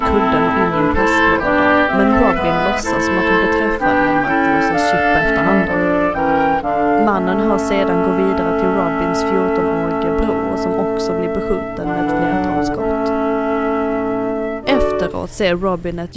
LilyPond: <<
  \new Staff \with { instrumentName = "flute" } { \time 4/4 \tempo 4 = 127 a'4. b'8 c''4 d''4 | e''2 c''2 | g''2 f''4 e''4 | d''4 g''4 f''4 e''4~ |
e''1~ | e''1~ | e''4 fis''2 e''4~ | e''2. d''4 | }
  \new Staff \with { instrumentName = "oboe" } { \time 4/4 e'2 a'4 g'4~ | g'8 a'8 b'4 a'2 | g'4 a'2.~ | a'4 ais'4 a'2~ |
a'1~ | a'1~ | a'1~ | a'1 | }
  \new Staff \with { instrumentName = "clarinet" } { \time 4/4 c'4. d'8 e'4 d'4 | c'4 b4 e'2 | d'4 e'4 d'4 cis'4 | d'4 cis'4 d'4 cis'4~ |
cis'1~ | cis'1~ | cis'4 d'2 cis'4~ | cis'2. fis'4 | }
  \new Staff \with { instrumentName = "bassoon" } { \time 4/4 a2. b4 | c'4 gis4 a2 | b4 cis'4 d'4 a8 g8 | f4 e4 d4 a4~ |
a1~ | a1~ | a4 d8 e8 fis8 d8 a4~ | a2. d4 | }
>>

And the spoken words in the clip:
kudden och in i en plastlåda, men Robin låtsas som att hon blir träffad genom att låtsas chippa efter andan. Mannen hör sedan gå vidare till Robins 14-årige bror som också blir beskjuten med ett flertal skott. Efteråt ser Robin ett